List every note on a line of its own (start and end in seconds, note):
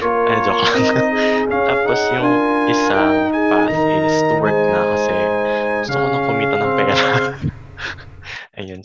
0.00 0.73 A#3
0.00 0.74 F4
0.00 1.09 A#4
0.00 0.73 C#5
0.73 1.47 C4
0.73 1.48 D#4
0.73 1.46 D#5
1.09 2.19 G#4
1.48 1.83 C#4
1.48 2.19 C#4
1.48 1.87 F5
1.83 2.20 D#4
1.83 2.23 F#5
2.19 2.92 D4
2.19 2.94 F4
2.19 3.29 A#4
2.19 2.94 G#5
2.94 3.68 D#4
2.94 5.88 D#4
2.94 3.31 G5
3.32 3.69 G#4
3.32 3.67 G#5
3.67 4.42 D#3
3.67 4.41 A#4
3.67 4.40 A#5
4.41 5.87 G#3
4.41 5.88 C5
4.41 5.88 G#5
5.87 7.34 C#3
5.87 6.61 C#4
5.87 7.36 G#4
5.87 7.34 F5
6.61 7.34 C4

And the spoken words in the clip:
Ay, joke lang. Tapos yung isang path is to work na kasi gusto ko na kumita ng pera. Ayun.